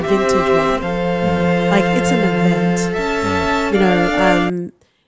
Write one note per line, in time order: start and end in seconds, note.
0.00 0.78 G4
0.00 0.80 E5
0.06 0.82 C4
0.06 2.92 C5
0.81 2.96 F3
0.81 4.50 A4
0.81 2.95 F5
2.92 3.75 C#4
2.92 3.70 E5
2.92 3.72 A5
3.72 4.50 D4
3.72 4.50 D5
3.72 4.50 F5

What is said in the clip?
vintage wine. Mm. Like it's an event. Mm. you know, um,